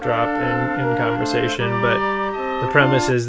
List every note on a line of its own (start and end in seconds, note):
0.00 0.38 D4
0.00 1.58 D4
0.00 0.79 A4
0.00 1.56 F5
0.38 0.77 C4
0.79 1.16 A#3
0.79 1.18 A#4
1.16 1.55 A3
1.16 1.58 C5
1.57 2.35 G3
1.57 2.75 G4
1.57 2.32 D5
1.57 2.34 A#5
2.32 2.74 C4
2.32 2.71 D#5
2.32 3.12 A5
2.71 3.12 D4
2.71 3.12 F4
2.71 3.10 F5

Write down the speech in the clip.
drop in in conversation, but the premise is